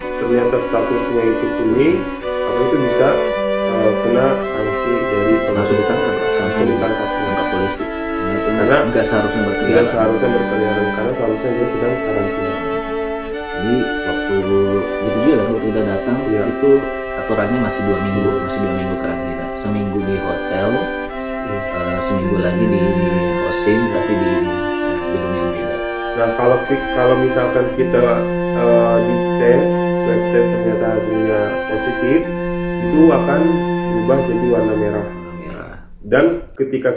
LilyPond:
<<
  \new Staff \with { instrumentName = "violin" } { \time 4/4 \tempo 4 = 54 b'2 d''2 | e''4 fis''4 g''4 e''4 | fis''4 g''4 e''2 | fis''4 d''4 e''2~ |
e''2 g''4 e''4 | a''2. g''4~ | g''4 a''2. | g''4 a''2. | }
  \new Staff \with { instrumentName = "violin" } { \time 4/4 fis'2 b'2 | c''2 b'4 a'4~ | a'4 b'4 a'2~ | a'4 g'2.~ |
g'2.~ g'8 c''8~ | c''2 d''2 | c''1~ | c''1 | }
  \new Staff \with { instrumentName = "viola" } { \time 4/4 d'2 fis'4 g'4~ | g'4 a'4 d'4 e'4 | d'2 cis'2 | d'2 c'2~ |
c'2 d'4 c'4 | f'1 | e'4 f'2.~ | f'8 e'8 f'2. | }
  \new Staff \with { instrumentName = "cello" } { \time 4/4 b8 cis'8 d'8 cis'8 b8 a8 g4 | c'4 b8 a8 b4 cis'4 | d'4 g4 a2 | d'4 b4 c'2~ |
c'2 b4 c'4 | f4 f'8 e'8 d'8 c'8 ais4 | c'4 f2. | c'4 f2. | }
>>